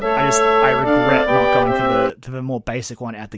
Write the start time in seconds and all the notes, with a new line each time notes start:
0.00 A3 A4 C#5 E5
0.82 D4 D5 F5
1.04 C4
1.25 B3 G4 G5
1.65 C4 C5 E5
1.91 B4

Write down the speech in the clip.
I just I regret not going for the for the more basic one at the